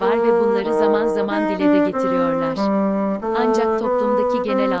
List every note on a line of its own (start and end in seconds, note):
0.00 0.63 A#3
0.63 1.27 D#3
1.30 1.59 D#4
1.59 1.91 D4
1.92 2.55 C4
2.55 3.19 G3
3.20 3.81 A3
3.81 4.45 B3
4.47 4.78 C4